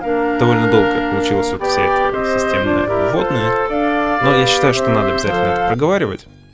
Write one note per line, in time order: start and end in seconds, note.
0.00 1.58 A#3
0.00 1.58 D4
0.00 1.59 A#4
0.00 1.57 F5
1.58 2.10 B3
1.58 2.60 G4
1.58 2.12 D5
1.58 2.11 G5
2.12 2.64 C4
2.12 2.88 C5
2.12 2.64 D#5
2.60 2.87 D4
2.60 2.86 F4
2.60 3.16 D5
2.86 3.12 E4
2.86 3.12 G4
2.86 3.14 A#4
3.12 3.65 F4
3.12 4.19 A4
3.12 3.69 A4
3.12 3.68 C5
3.69 4.20 D4
3.69 4.73 D5
3.69 4.71 F5
4.19 4.72 B3
4.19 5.24 G4
4.71 5.23 C4
4.71 5.74 C5
4.71 5.23 E5
5.23 5.74 F3
5.23 5.74 A4
5.23 5.74 F5